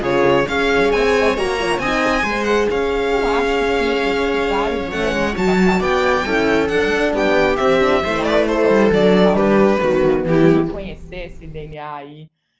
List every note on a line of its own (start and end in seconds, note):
0.00 0.46 C#3
0.00 0.45 F4
0.00 0.44 G#4
0.00 0.47 C#5
0.47 0.92 C#4
0.47 1.35 G#4
0.47 1.81 C#5
0.47 0.91 F5
0.91 1.37 C4
0.91 1.36 G#5
1.35 1.78 A#3
1.35 1.58 F#4
1.35 1.79 A#5
1.58 1.81 F4
1.78 2.23 C4
1.78 2.22 D#4
1.78 2.23 D#5
1.78 2.43 G#5
2.22 2.67 G#3
2.22 4.88 G#4
2.22 2.67 C5
2.43 2.66 F#5
2.70 4.92 C#4
2.70 5.79 C#5
2.70 4.90 F5
4.90 5.12 A3
4.90 5.32 C#4
4.90 5.35 F#5
5.12 5.34 G#3
5.32 5.80 F#3
5.32 6.21 F#4
5.32 5.82 A5
5.79 6.25 B3
5.79 6.24 D5
5.79 6.68 G5
6.24 6.69 C#4
6.24 6.68 E4
6.24 7.14 A4
6.68 7.13 D4
6.68 7.57 D4
6.68 7.12 F#5
7.13 7.58 B3
7.13 8.03 G4
7.13 7.56 G5
7.56 7.79 C4
7.56 8.03 C4
7.56 8.23 E5
7.79 8.02 D4
8.04 8.69 A3
8.04 8.92 E4
8.04 8.26 C5
8.23 8.48 B4
8.23 8.45 D5
8.47 9.36 A4
8.47 8.91 C5
8.69 8.91 G3
8.91 9.33 F#3
8.91 9.81 D4
8.91 9.35 D5
9.33 9.78 G3
9.33 9.81 G4
9.33 10.24 B4
9.81 10.24 D#3
9.81 10.71 B3
9.81 10.26 F#4
10.24 10.68 E3
10.24 10.73 E4
10.24 10.71 G4